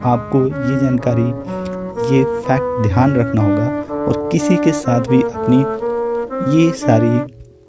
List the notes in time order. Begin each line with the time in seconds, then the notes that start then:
0.00 G#3
0.49 C#4
0.97 C#3
1.45 F#3
1.94 A#3
2.42 B3
2.89 C#4
3.37 D4
3.87 D3
4.37 D4
4.83 C4
5.06 A#3
5.32 A3
5.79 A#3
6.28 C4
6.80 D4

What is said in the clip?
आपको ये जानकारी, ये फैक्ट ध्यान रखना होगा और किसी के साथ भी अपनी ये सारी